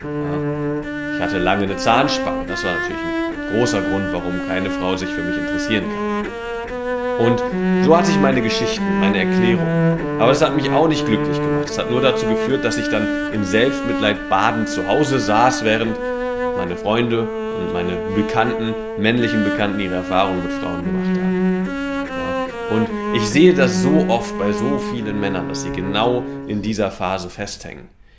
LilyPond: \new Staff \with { instrumentName = "cello" } { \time 4/4 \tempo 4 = 72 d4 d'4 c'4 f'8 e'8 | d'4 cis'4 d'4 gis8 ais8 | b4 fis8 g8 a8 g8 fis8 e8 | d8 cis8 d4 a4 d'4 |
cis'4 d'2 b4 | a2. d'8 cis'8~ | cis'4 fis4 cis'8 c'8 ais8 gis8 | fis4 gis4 cis2 | }